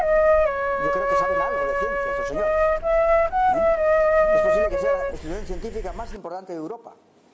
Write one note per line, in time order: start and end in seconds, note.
0.00 0.45 D#5
0.45 2.32 C#5
2.32 2.79 D#5
2.81 3.28 E5
3.30 3.53 F#5
3.53 3.76 E5
3.76 4.69 D#5
4.69 5.16 C#5